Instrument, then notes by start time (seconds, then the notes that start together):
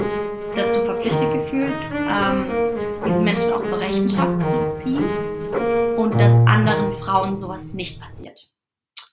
double bass
0.00 G#3
0.54 A#3
1.11 D#3
1.67 D#4
1.91 D4
2.21 C4
2.48 A#3
2.75 G#3
3.07 F3
3.32 A#3
3.63 G#3
3.87 G3
4.16 F3
4.41 D#3
4.98 G#3
5.57 A#3
6.13 A#2
6.65 D#3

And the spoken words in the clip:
dazu verpflichtet gefühlt, ähm, diesen Menschen auch zur Rechenschaft zu ziehen und dass anderen Frauen sowas nicht passiert.